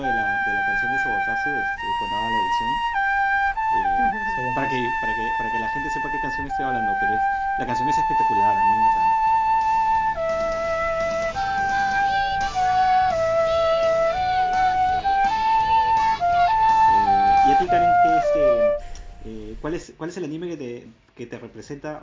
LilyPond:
\new Staff \with { instrumentName = "flute" } { \time 4/4 \tempo 4 = 102 g''2. ais''4~ | ais''4 g''4 a''8 g''8 a''4~ | a''2. g''4~ | g''4 a''2.~ |
a''4~ a''16 e''2 g''8.~ | g''4~ g''16 fis''4 e''4.~ e''16 | fis''4. g''8 a''4. f''8 | a''4 g''4 f''4 d''4 | }